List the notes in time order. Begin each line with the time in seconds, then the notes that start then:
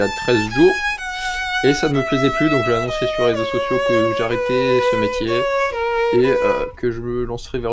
0.00 A5
0.50 G#5
0.98 F#5
1.94 E5
2.87 D#5
3.34 C#5
4.30 B4
5.27 C#5
5.72 A#4
6.23 B4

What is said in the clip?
a 13 jours et ça ne me plaisait plus, donc j'ai annoncé sur les réseaux sociaux que j'arrêtais ce métier et heu, que je me lancerais vers